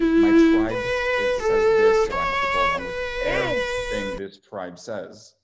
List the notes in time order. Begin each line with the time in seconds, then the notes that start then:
0.00 E4
0.70 B4
1.40 A4
2.11 C#5
2.78 B4